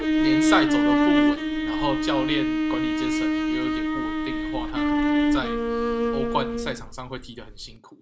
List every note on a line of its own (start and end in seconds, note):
0.00 0.67 D#4
0.67 1.35 D4
1.36 4.73 D#4
4.73 5.41 D4
5.41 6.76 A#3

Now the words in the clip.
联赛走得不稳，然后教练管理阶层也有点不稳定的话，他可能在欧冠赛场上会踢得很辛苦。